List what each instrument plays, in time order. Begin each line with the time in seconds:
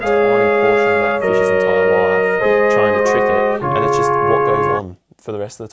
0.00 tuba G#3, trombone G#4, horn C#5, trumpet F5
1.20 tuba F#3, trombone A#4, trumpet D#5
2.38 tuba G#3, trombone G#4, horn C5
3.03 trombone F#4
3.60 tuba C#3, trombone F4, horn G#4, trumpet C#5